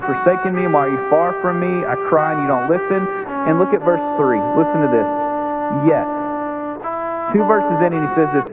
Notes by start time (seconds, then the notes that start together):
0.01 F#4
0.54 G4
2.17 F#4
2.74 G4
3.27 C#4
3.80 D4
6.83 E4
7.36 D4
7.91 F#4